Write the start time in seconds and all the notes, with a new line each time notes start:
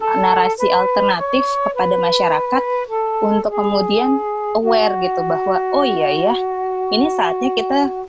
0.00 A4
0.57 B4
1.17 C#5
1.74 B4
2.86 A4
3.47 G#4
4.59 F#4